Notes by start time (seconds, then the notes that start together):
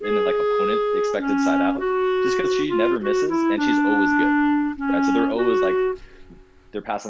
0.00 G#4
1.18 C#4
1.77 F#4
2.67 F4
3.01 F#4
3.28 E4
3.56 D4
4.76 C#4
5.35 F#4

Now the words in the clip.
in like opponent expected side out, just because she never misses and she's always good, right? So they're always like they're passing